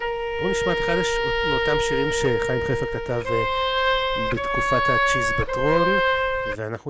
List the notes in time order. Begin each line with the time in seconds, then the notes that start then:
0.00 A#4
3.24 C5
4.35 C#5
5.47 C5